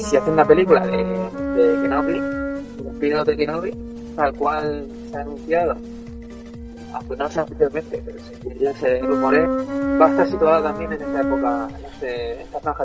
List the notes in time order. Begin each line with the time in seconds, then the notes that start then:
0.00 G#3
0.64 F#3
1.31 C#4
2.62 A#3
8.99 C4
9.65 C#4
10.28 G#3
11.00 C#4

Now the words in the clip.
si hacen una película de, de Kenobi, un spin de Kenobi, tal cual se ha anunciado, aunque no sea oficialmente, pero ya se rumore, va a estar situada también en esta época, en este, esta franja